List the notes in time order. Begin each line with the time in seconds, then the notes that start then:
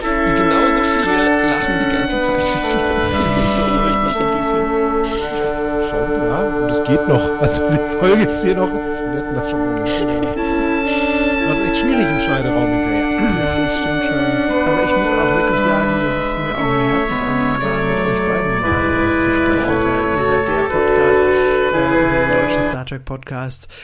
0.00 C#4 E4 A4 E5
1.04 D4 F#5
1.60 C#4
2.08 B3 B4
2.61 A3
3.10 G3 E5
4.12 A3 C#4 A4
5.16 D3 D4 F#5
9.34 D4
10.36 C#4 E4 A5
10.84 D4
11.39 E4
11.91 G5
12.40 D4 F#5
13.97 C#4
14.48 B3 B4
15.02 A3
15.51 G3 E5
16.03 G#3
16.55 A3 C#4 C#5
17.08 G#3 B3
17.59 F#3 A3 D5
18.62 G#3 E4 B4
19.63 A3 C#5
20.16 F#4 A4
20.45 G4
20.69 D3 F#4 B4
21.72 E3 E4 G#4
22.27 D4